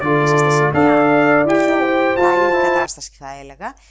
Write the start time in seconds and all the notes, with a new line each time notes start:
0.00 D3 F4 A4 D5
0.73 D4 A4 D5 F5
1.44 E4 G4 G5
1.79 C5
2.16 F4 A5
2.52 E4